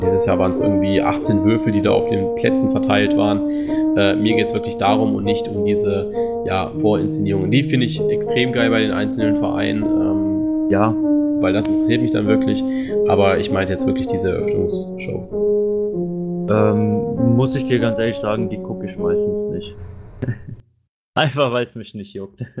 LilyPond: \new Staff \with { instrumentName = "tuba" } { \time 4/4 \tempo 4 = 98 ais8 c'8 d'4 dis'4 ais4 | c'4 d'4 dis'4 ais4 | c'8 ais8 gis4 ais4 dis4~ | dis4 gis8 ais8 c'4 d'4 |
dis'2 d'4 dis'4 | c'4 gis4 cis'8 c'8 ais8 gis8 | fis4 gis4 f4 ais4 | c'4 cis'4 fis4 gis4 | }